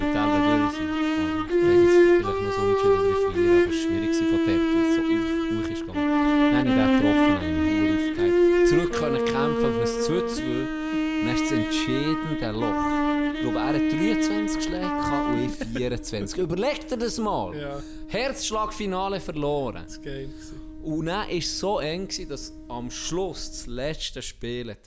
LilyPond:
\new Staff \with { instrumentName = "viola" } { \time 4/4 \tempo 4 = 81 d'4 dis'4 f'4 g'4~ | g'8 f'8 e'2. | d'4 c'8 d'8 dis'4 f'4 | ais2 dis'2~ |
dis'4 d'4 dis'2 | d'4 dis'2.~ | dis'1~ | dis'1 | }